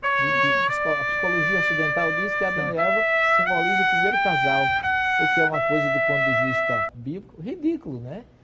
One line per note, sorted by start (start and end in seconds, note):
0.03 0.69 C#5
0.69 2.76 D5
2.77 3.45 E5
3.45 4.13 F#5
4.13 4.82 G5
4.82 5.51 F#5
5.52 6.89 E5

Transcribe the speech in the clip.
de, de a psicologia ocidental diz que Adão Sim. e Eva simbolizam o primeiro casal, o que é uma coisa do ponto de vista bíblico ridículo, né?